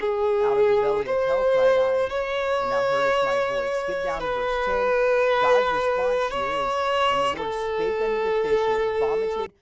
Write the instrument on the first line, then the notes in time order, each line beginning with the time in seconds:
violin
0.00 G#4
1.05 C5
2.09 C#5
4.20 B4
6.31 C#5
7.36 A4